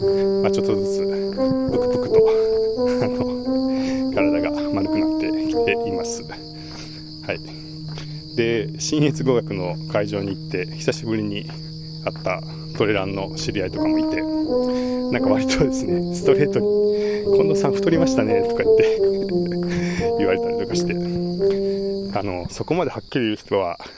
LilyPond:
\new Staff \with { instrumentName = "tuba" } { \time 4/4 \tempo 4 = 87 g2 c'8 b8 a4 | b4 c'4 d'4 dis'4 | ais4 dis2.~ | dis1~ |
dis1 | dis'4 b4 c'4 f8 g8 | gis4 g4 c'8 ais8 a8 g8 | f4 ais4 f4 g4 | }